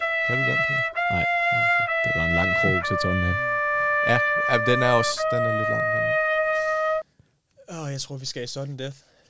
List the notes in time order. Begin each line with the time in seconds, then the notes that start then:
0.00 E5
0.95 F5
1.87 E5
2.82 D5
5.16 D#5